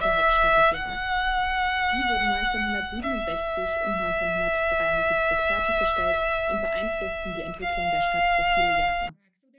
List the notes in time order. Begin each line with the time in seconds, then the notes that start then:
0.00 E5
0.74 F#5
3.02 E5
7.61 F5